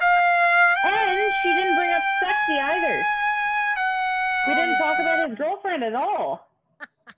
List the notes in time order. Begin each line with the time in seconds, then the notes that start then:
0.00 F5
0.75 G5
2.27 G#5
3.76 F#5